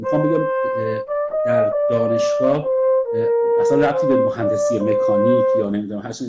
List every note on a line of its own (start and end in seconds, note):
0.02 1.07 C5
1.07 1.29 D5
1.30 1.71 D#5
1.71 2.58 D5
2.62 3.05 C5
3.05 3.91 A#4
3.91 4.34 C5
4.39 4.79 D5
4.79 5.65 C5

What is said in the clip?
می‌خوام بگم در دانشگاه اصلا ربطی به مهندسی مکانیک یا نمی‌دونم هر